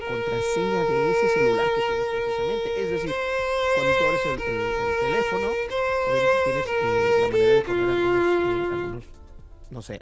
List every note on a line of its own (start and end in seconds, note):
0.00 3.07 A#4
3.07 4.37 C5
4.38 5.68 A#4
5.69 6.65 C5
6.65 7.31 A#4
7.31 7.64 A4
7.67 8.97 F4